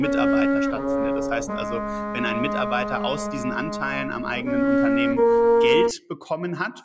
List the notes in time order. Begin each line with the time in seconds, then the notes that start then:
0.00 C#4
0.73 C#3
1.47 G#3
4.43 C#4
5.15 A#3